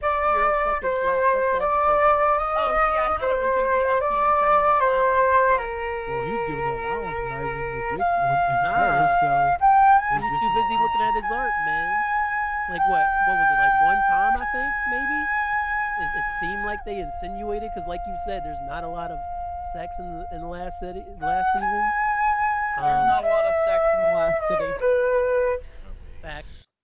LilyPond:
\new Staff \with { instrumentName = "flute" } { \time 4/4 \tempo 4 = 75 d''4 c''4 d''4 dis''4 | c''4 d''4 c''4 ais'4~ | ais'2 f''2 | g''8 gis''16 ais''4~ ais''16 gis''2 |
g''2 gis''2~ | gis''4 f''2.~ | f''2~ f''8 fis''8 gis''4~ | gis''8 fis''8 e''4. dis''16 cis''16 b'4 | }